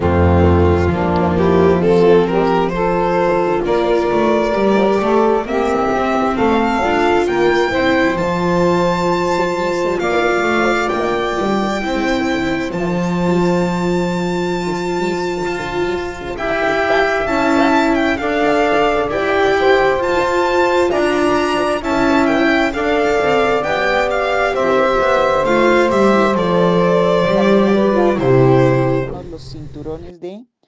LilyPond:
<<
  \new Staff \with { instrumentName = "violin" } { \time 4/4 \tempo 4 = 66 f'4. g'8 a'8 ais'8 c''4 | d''2 e''4 f''4 | g''4 a''2 f''4 | g''2 a''2~ |
a''2 g''4 a''8. g''16 | f''4 g''4 a''4 ais''4 | a''8 g''8 f''4 g''8 f''8 e''4 | f''8 e''8 d''2 c''4 | }
  \new Staff \with { instrumentName = "saxophone" } { \time 4/4 c'4 d'8 e'8 f'8 g'8 a'4 | ais'4. a'8 g'4 a'4 | ais'8 c''2~ c''8 d''4~ | d''4 c''2.~ |
c''2 e''2 | d''4. c''4. d''4 | e''4 d''2 c''4~ | c''2~ c''8 b'8 g'4 | }
  \new Staff \with { instrumentName = "viola" } { \time 4/4 a4 ais4 c'4 f'4~ | f'4 g'4 c'4. f'8~ | f'8 e'8 f'2.~ | f'4 e'4 f'2~ |
f'2 g'4 e'4 | a'4 g'4 f'2 | e'4 a'4 g'2 | f'8 g'8 a'4 g'8. f'16 e'4 | }
  \new Staff \with { instrumentName = "double bass" } { \time 4/4 f,4 f2. | ais8 a8 g8 a8 ais8 c'8 a8 d'8 | ais8 c'8 f2 ais8 a8 | ais8 g8 c'4 f2~ |
f4 f'4 e'4 cis'4 | d'4 e'4 f'4 d'4 | cis'4 d'8 c'8 b4 c'8 b8 | a8 g8 f4 g4 c4 | }
>>